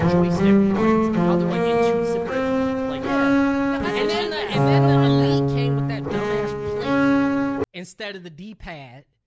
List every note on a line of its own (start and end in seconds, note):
0.00 0.36 F3
0.38 0.76 G3
0.77 1.15 A3
1.15 1.52 F3
1.52 2.28 A#3
2.28 3.03 C4
3.05 3.80 C#4
3.80 4.54 G#3
4.54 6.06 C#3
6.11 6.83 G#3
6.83 7.58 C#4